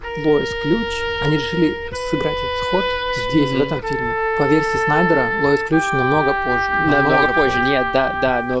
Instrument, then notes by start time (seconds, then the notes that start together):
oboe
0.03 A#4
1.91 B4
3.82 A4
5.71 G4